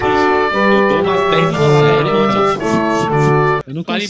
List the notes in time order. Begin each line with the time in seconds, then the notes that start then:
0.00 D4 F#4 A4 D5
0.51 G3 G4 B4
1.03 F#3 C#5 E5
1.30 E3
1.51 D3 A4 D5 F5
2.03 G3 A#4 E5
2.34 G4
2.56 A3 E4 A4 C#5
3.09 D3 F#4 D5